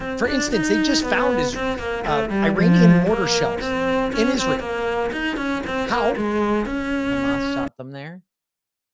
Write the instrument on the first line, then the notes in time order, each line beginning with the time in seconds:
cello
0.00 C4
0.27 D4
0.51 D#4
1.02 B3
1.54 C4
1.78 A#3
2.07 A3
2.29 G3
2.58 F3
3.07 A#3
3.60 C4
4.12 C#4
4.38 C4
4.59 A#3
5.12 D#4
5.36 C#4
5.66 C4
5.89 A#3
6.17 G#3
6.65 C#4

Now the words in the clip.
For instance, they just found is uh, Iranian mortar shells in Israel. How? Hamas shot them there.